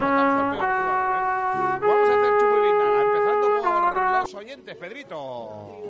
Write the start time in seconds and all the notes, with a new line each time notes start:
0.00 C#4
0.60 F#4
1.81 G#4
3.63 F4
3.94 F#4